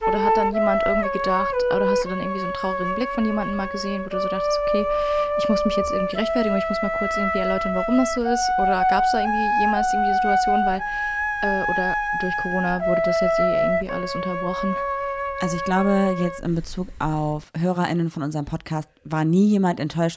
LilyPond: \new Staff \with { instrumentName = "flute" } { \time 4/4 \tempo 4 = 117 a'4 e''4 cis''4 b'4 | cis''1 | d''1 | e''1 |
fis''2 gis''4 fis''4~ | fis''4 gis''2.~ | gis''4 e''2 cis''4~ | cis''1 | }